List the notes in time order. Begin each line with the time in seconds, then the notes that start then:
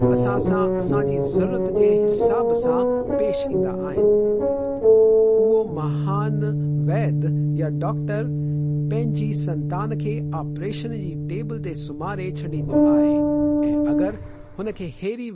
0.00 B2
0.44 F#3
0.87 C#3
1.33 F#3
1.73 G#3
2.20 A#3
2.62 B3
3.08 C#4
3.51 F#3
3.96 G#3
4.39 C#4
4.81 A3
5.68 D3
12.72 D4